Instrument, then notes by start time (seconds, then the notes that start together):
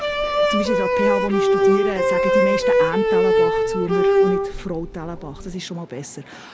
violin
0.00 D5
0.65 B4
1.30 G4
1.96 C5
2.60 B4
2.91 A4
3.87 G4